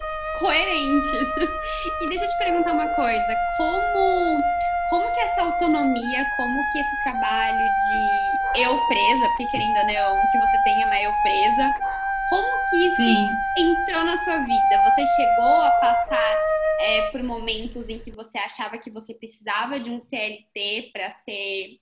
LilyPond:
\new Staff \with { instrumentName = "flute" } { \time 4/4 \tempo 4 = 112 dis''1 | f''1~ | f''2.~ f''16 gis''8.~ | gis''4~ gis''16 g''2~ g''8. |
ais''4. gis''4 g''4.~ | g''8 gis''4. g''2~ | g''2 gis''4 g''4 | f''2 dis''2 | }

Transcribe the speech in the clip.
coerente. E deixa eu te perguntar uma coisa, como como que essa autonomia, como que esse trabalho de eu presa, porque querendo ou não, que você tenha uma eu presa, como que isso Sim. entrou na sua vida? Você chegou a passar é, por momentos em que você achava que você precisava de um CLT para ser,